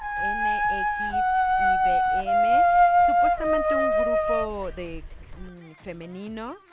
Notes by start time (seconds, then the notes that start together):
0.00 G#5
1.10 F#5
2.25 F5
3.36 D#5